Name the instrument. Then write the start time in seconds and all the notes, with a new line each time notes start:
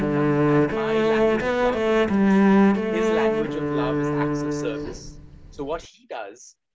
cello
0.00 D3
0.71 A3
1.40 B3
1.73 A3
2.09 G3
2.75 A3
3.47 D3